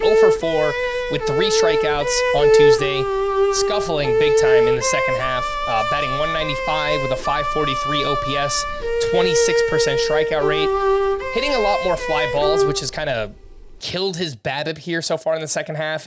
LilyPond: \new Staff \with { instrumentName = "viola" } { \time 4/4 \tempo 4 = 150 a'4 b'2 a'4~ | a'4 b'4 a'4 g'4~ | g'2 a'2 | c''4 d''2. |
c''2 d''2~ | d''2 ais'2~ | ais'2 g'2 | c''2 b'4 g'4 | }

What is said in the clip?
0 for 4 with three strikeouts on Tuesday, scuffling big time in the second half, uh, batting 195 with a 543 OPS, 26% strikeout rate, hitting a lot more fly balls, which has kind of killed his BABIP here so far in the second half.